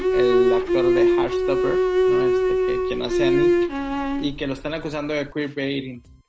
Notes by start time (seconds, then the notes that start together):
0.00 F#4
0.67 F4
1.27 F#4
3.08 F4
3.68 C#4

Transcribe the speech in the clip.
el actor de Heartstopper, ¿no? Este, que quien hace a Nick y que lo están acusando de queerbaiting.